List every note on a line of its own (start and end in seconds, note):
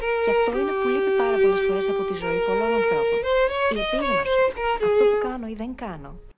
0.00 0.52 A#4
0.53 2.20 G4
2.20 3.23 A#4
3.23 3.48 C5
3.48 3.74 C#5
3.75 4.00 D#5
4.00 4.25 C#5
4.25 4.51 C5
4.56 4.80 A#4
4.80 5.31 G#4